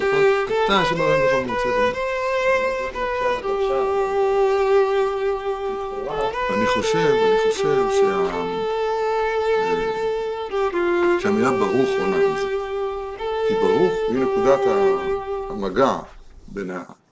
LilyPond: \new Staff \with { instrumentName = "violin" } { \time 4/4 \tempo 4 = 123 g'4 a'8 b'8 c''4 b'4 | c''2 b'4 g'4~ | g'1~ | g'8 a'8 b'4 a'4. g'8~ |
g'4 a'2.~ | a'4. g'8 f'4 g'4~ | g'2. a'4~ | a'4 g'2. | }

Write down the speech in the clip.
הפת, אתה השם אלוהים לכל המוציא לך מן הארץ. אני לא זוכר מקשה על הדרשן, אבל אה, לכאורה, אני חושב, אני חושב שה... אה, שהמילה ברוך עונה על זה. כי ברוך היא נקודת המגע בין